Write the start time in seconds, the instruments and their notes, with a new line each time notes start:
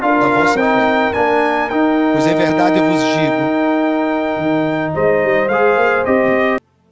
0.00 tuba D4, trombone F4, horn A#4, trumpet F5
0.54 tuba C4, trombone D#4, trumpet G5
1.13 tuba A#3, trombone D4, trumpet G#5
1.69 tuba D#4, trombone D#4, trumpet G5
4.36 tuba D#3
4.93 tuba G#3, horn C5, trumpet D#5
5.23 tuba G3
5.48 tuba G#3, trombone G#4, trumpet F5
5.76 tuba A#3
6.04 tuba C4, trombone G4, trumpet D#5